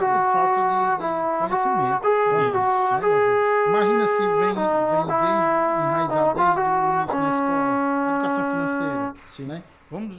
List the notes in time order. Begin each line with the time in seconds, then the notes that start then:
0.00 F#4
1.00 E4
1.50 F#4
2.03 G#4
2.53 F#4
3.02 G#4
4.55 D#4
5.09 E4
6.09 D#4
6.37 F4
6.56 F#4
7.11 C#4